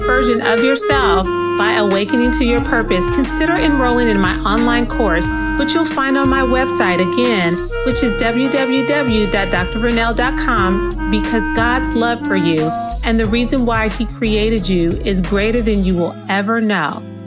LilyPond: \new Staff \with { instrumentName = "clarinet" } { \time 4/4 \tempo 4 = 148 gis'4 ais'4 gis'8 g'8 f'4~ | f'4 dis'4 cis'8 dis'8 f'4 | dis'2. d'4 | dis'2. f'4~ |
f'2. ais'4~ | ais'1~ | ais'4 dis'4 f'4 dis'4~ | dis'2 d'4 ais4 | }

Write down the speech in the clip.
version of yourself by awakening to your purpose, consider enrolling in my online course, which you'll find on my website again, which is www.drvernell.com because God's love for you and the reason why He created you is greater than you will ever know.